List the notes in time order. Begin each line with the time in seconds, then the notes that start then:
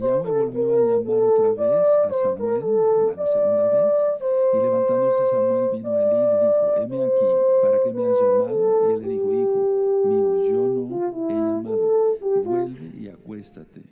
0.00 C5
0.24 A4
0.54 A#4
1.04 A4
1.57 D5
2.09 C5
2.39 A#4
2.61 A4
3.17 D5
4.20 C5
5.83 D5
6.90 C5
7.94 B4
8.47 A4
9.02 G4
10.89 F4
11.12 E4
11.66 A4
12.21 G4
12.44 F4